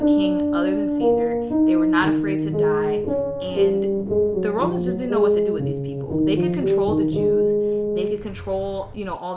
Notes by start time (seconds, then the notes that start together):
0.00 D4
1.00 A#3
1.50 D#4
2.01 D#3
2.52 G#3
3.07 C#4
3.55 G3
4.09 G#3
4.34 F#3
4.60 F3
4.85 F#3
5.09 G#3
5.58 C#3
6.10 D#3
6.36 F3
6.62 G3
6.87 D#3
7.14 G#3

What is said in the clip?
king other than Caesar. They were not afraid to die. And the Romans just didn't know what to do with these people. They could control the Jews, they could control, you know, all